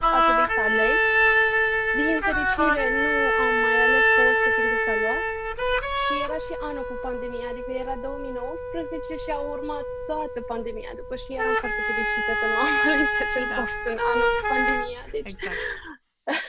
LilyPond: \new Staff \with { instrumentName = "oboe" } { \time 4/4 \tempo 4 = 129 e'4 a'2.~ | a'8. g'16 fis'8 d'8 a'2~ | a'1 | b'8 cis''4 b'2~ b'8~ |
b'1~ | b'1~ | b'8 a'8 gis'2.~ | gis'2 ais'4 gis'4 | }